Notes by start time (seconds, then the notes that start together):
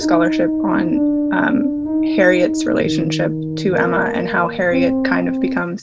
0.00 D#4
0.92 D4
1.84 D#4
2.79 D#3
3.71 A#3
4.71 C4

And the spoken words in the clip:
scholarship on um, Harriet's relationship to Emma and how Harriet kind of becomes,